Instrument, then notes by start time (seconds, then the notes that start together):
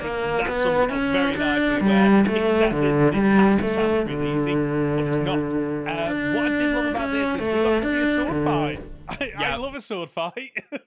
cello
0.00 A#3
0.47 B3
0.89 C#4
1.36 D4
1.80 G3
2.26 A3
2.71 D3
3.13 G3
3.61 A3
4.06 D3
6.06 D4
6.97 C#4
7.39 A3
7.82 D4
8.29 D3